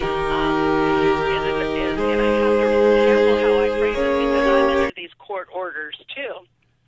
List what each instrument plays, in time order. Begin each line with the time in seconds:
0.00 cello D#3, viola D#4, violin G4 A#4
1.95 cello G#3, violin G#4 C5
3.93 cello A#3, viola C#4, violin C#5
4.43 violin G4